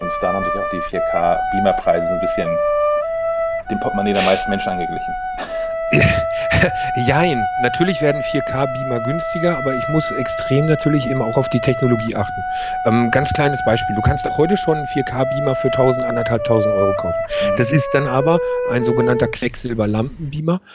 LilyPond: \new Staff \with { instrumentName = "flute" } { \time 4/4 \tempo 4 = 99 d''4. e''8 fis''4 e''4 | d''4 e''4 fis''2~ | fis''4 e''2 fis''4~ | fis''4 e''2.~ |
e''1 | fis''1~ | fis''4 e''2 d''4 | e''8 d''8 cis''4 b'4 a'4 | }